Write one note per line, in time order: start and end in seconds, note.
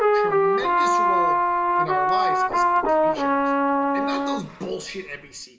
0.00 0.30 G#4
0.30 0.62 G4
0.62 1.88 F4
1.88 2.51 F#4
2.52 2.84 F4
2.85 3.16 D#4
3.16 4.43 C#4